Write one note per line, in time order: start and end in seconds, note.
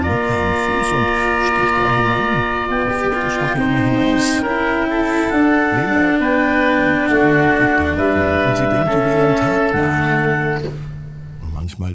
0.00 2.69 A#3
0.00 2.87 F4
0.00 3.55 D5
0.00 2.67 A#5
2.69 3.56 B3
2.69 5.29 G5
2.89 3.11 G4
3.14 3.56 F4
3.56 4.41 C4
3.56 4.44 D#4
3.56 4.42 C5
4.41 5.29 C#4
4.41 5.33 E4
4.41 4.86 A#4
4.90 6.20 A4
5.29 6.19 D4
5.29 8.86 D4
5.29 6.17 F#5
6.19 7.07 B3
6.19 7.08 B4
6.19 7.07 G5
7.07 7.97 A3
7.07 7.97 F#4
7.07 7.95 F#5
7.96 8.85 G3
7.96 8.85 B4
7.96 9.72 E5
8.86 9.72 A3
8.86 9.74 C#4
8.86 10.62 A4
9.72 10.60 D3
9.72 10.64 A3
9.72 10.60 F#5